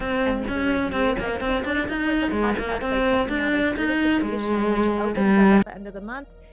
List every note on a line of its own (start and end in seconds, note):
0.00 0.43 C4
0.48 0.91 C#4
0.91 1.15 C4
1.19 1.40 A#3
1.40 1.63 C4
1.64 1.88 D4
1.88 2.31 D#4
2.31 2.54 G#3
2.58 2.81 A#3
2.81 3.28 C4
3.28 3.75 D4
3.76 4.21 D#4
4.21 5.15 G#3
5.16 5.62 G3